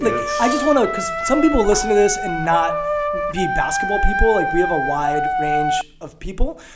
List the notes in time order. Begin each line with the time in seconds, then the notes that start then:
0.00 D5
0.81 E5
1.64 F#5
2.50 D5
3.35 G5
4.98 F#5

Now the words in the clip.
Like it's, I just want to, because some people listen to this and not be basketball people. Like we have a wide range of people.